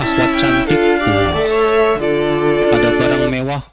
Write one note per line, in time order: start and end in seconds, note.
0.00 0.66 C#4
0.00 0.68 E4
0.00 0.65 E5
0.00 0.33 A5
0.33 0.66 G5
0.65 1.32 D4
0.65 0.99 F4
0.65 0.98 A4
0.65 1.32 F5
0.98 1.32 G4
0.98 1.48 D5
1.33 1.95 A3
1.33 1.98 A4
1.33 2.00 E5
1.49 1.99 C#5
1.95 2.61 D3
1.95 3.30 F4
1.95 3.31 A4
1.95 3.31 D5
2.64 3.30 D4